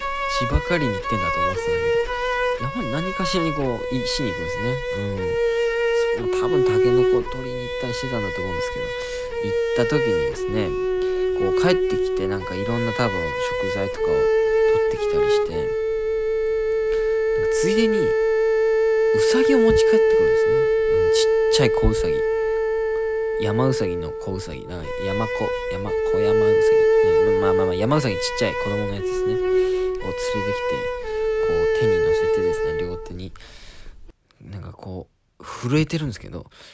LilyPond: \new Staff \with { instrumentName = "viola" } { \time 4/4 \tempo 4 = 58 cis''8 b'8 cis''8 ais'8 b'8 cis''4 b'8~ | b'4 ais'4 fis'4 b'4~ | b'4 ais'4 fis'2 | b'4. a'4 gis'8 a'4~ |
a'1~ | a'1 | b'4 a'2 b'4 | fis'4 b'4 a'2 | }